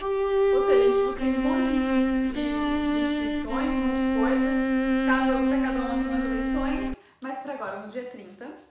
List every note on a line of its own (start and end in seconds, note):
0.00 1.15 G4
1.17 2.33 C4
2.35 3.48 D4
3.48 6.94 C4